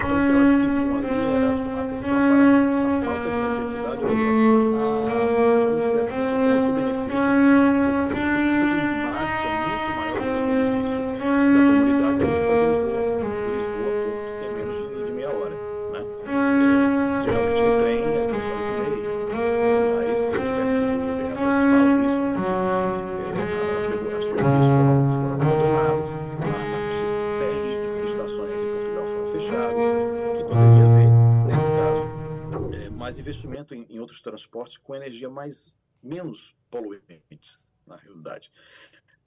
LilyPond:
\new Staff \with { instrumentName = "double bass" } { \time 4/4 \tempo 4 = 59 cis'4 c'4 cis'4 ais4 | a4 ais4 c'4 cis'4 | d'4 dis'4 c'4 cis'4 | ais4 gis2. |
cis'4 ais4 gis4 ais4 | c'4 cis'4 fis4 gis4 | cis4 dis4 gis2~ | gis4 ais4 ais,4 dis4 | }